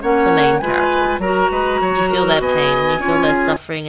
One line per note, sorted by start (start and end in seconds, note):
0.00 0.61 A#3
0.00 0.59 C#4
0.00 0.61 C#5
0.00 0.58 F#5
0.58 1.18 G#3
0.58 1.20 F4
0.58 1.20 B4
0.58 1.17 G#5
1.18 1.48 F#3
1.18 3.00 F#4
1.18 1.50 A#4
1.18 2.39 A#5
1.50 1.80 G#3
1.50 1.80 B4
1.80 2.39 F#3
1.80 2.10 C#5
2.10 2.39 A#4
2.39 2.98 B3
2.39 3.00 D#5
2.39 3.56 G#5
2.98 3.56 C#4
2.98 3.56 F4
2.98 3.26 C#5
3.26 3.56 G#4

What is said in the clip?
the main characters. You feel their pain and you feel their suffering